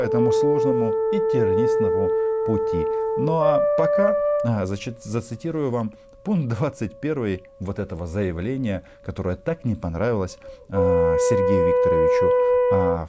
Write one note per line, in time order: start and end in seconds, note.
0.00 3.39 A4
3.39 4.51 D5
4.51 10.73 C#5
10.73 12.99 B4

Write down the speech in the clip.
этому сложному и тернистому пути. Ну а пока зацитирую вам пункт 21 вот этого заявления, которое так не понравилось а, Сергею Викторовичу. А,